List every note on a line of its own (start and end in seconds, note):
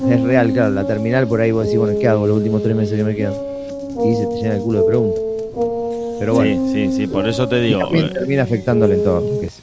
0.00 0.79 C4
0.79 1.58 C#4
1.60 3.18 G#3
3.18 3.95 C#4
3.95 4.74 A#3
4.74 5.53 A3
5.56 6.30 A#3
6.30 7.09 C4
7.12 7.88 C#4
7.88 8.67 F#3
8.68 9.47 G#3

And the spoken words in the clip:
es real, claro, la terminal por ahí vos decís, bueno, ¿qué hago los últimos tres meses que me quedan? Y se te llena el culo de preguntas. Pero bueno, Sí, sí, sí, por eso te y digo, también eh, termina afectando al entorno, qué sé